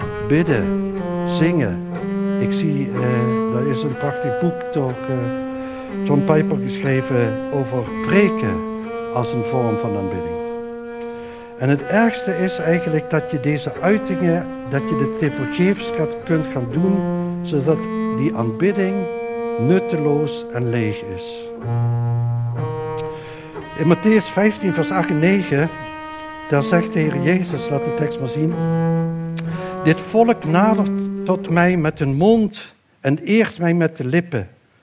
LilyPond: \new Staff \with { instrumentName = "double bass" } { \time 4/4 \tempo 4 = 61 gis8 g8 f4 g4 a4 | b4 c'4 g4 c'4 | a4 ais2. | b2 c'4 a8 d'8 |
ais8 c'8 f4 a4 ais4~ | ais2 ais,4 dis4 | dis'4 d'4 dis'4 a8 f8 | ais4 e4 fis4 g4 | }